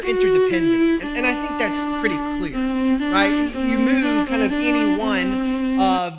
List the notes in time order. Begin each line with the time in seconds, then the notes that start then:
0.02 F#4
0.50 E4
1.02 D4
2.52 C4
2.99 D4
3.53 C4
4.01 D4
4.26 C4
4.49 D4
4.99 C4